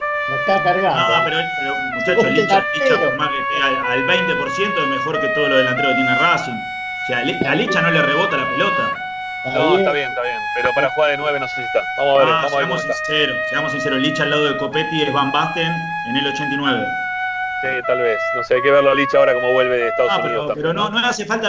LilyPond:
\new Staff \with { instrumentName = "trumpet" } { \time 4/4 \tempo 4 = 94 d''4. e''8 fis''4 e''4 | d''4 cis''4 b'4 cis''4 | dis''4 f''4 fis''2 | d''4 cis''4 fis''2 |
gis''4 fis''2 dis''4~ | dis''2. gis''4~ | gis''2 fis''2 | e''4 cis''4 dis''4 e''4 | }